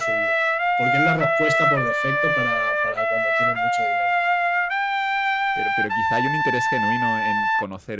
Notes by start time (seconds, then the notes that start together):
0.00 E5
0.59 F5
1.19 E5
1.76 D5
2.96 E5
3.55 F5
4.70 G5
5.89 A5